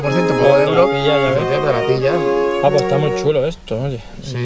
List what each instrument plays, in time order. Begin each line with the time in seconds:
0.00 bassoon C4, saxophone D#4, viola G#4, violin G#5
0.69 bassoon C#4, saxophone G#4, violin F5
1.06 viola C#5
1.33 bassoon G#3, saxophone F#4, viola C5, violin D#5
1.67 viola A#4
2.00 bassoon C#3, saxophone F4, viola G#4, violin C#5
2.65 bassoon F#3, saxophone F#4, viola A#4